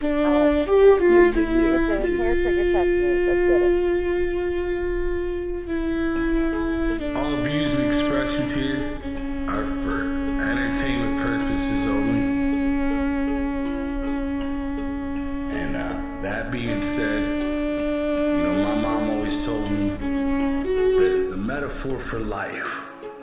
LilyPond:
\new Staff \with { instrumentName = "viola" } { \time 4/4 \tempo 4 = 90 d'4 g'8 f'8 e'4 f'4~ | f'1~ | f'8 e'2 d'4.~ | d'4. cis'2~ cis'8~ |
cis'1~ | cis'1~ | cis'4 d'2.~ | d'2 cis'4 fis'4 | }